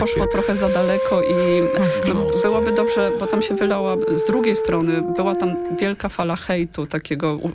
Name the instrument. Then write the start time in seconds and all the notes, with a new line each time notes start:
horn
0.00 A#4
0.54 C5
2.14 A#4
3.21 A4
3.48 G4
3.76 A4
4.82 F4